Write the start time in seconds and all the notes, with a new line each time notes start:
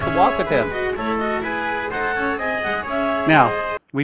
0.00 C#4 G#4 C#5 E5
0.45 G#3 B4
0.70 F#4 D#5
0.96 A3 E4 A4 C#5
1.18 F#4 D#5
1.40 E4 G#4 B4 G#5
1.90 D#4 A4 C5 F#5
2.14 C#4 C#5
2.37 C4 G#4 D#5 G#5
2.62 G#3 F#5
2.82 C#4 C#5
2.89 E5
3.32 G#3 C5 D#5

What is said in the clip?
to walk with him. Now, we